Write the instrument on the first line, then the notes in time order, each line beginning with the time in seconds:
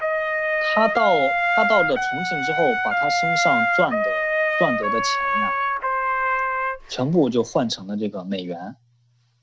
trumpet
0.00 D#5
0.95 F5
1.95 F#5
2.90 F5
3.90 D#5
4.82 C#5
5.82 C5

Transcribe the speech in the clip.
他到他到了重庆之后，把他身上赚的赚得的钱呀，全部就换成了这个美元。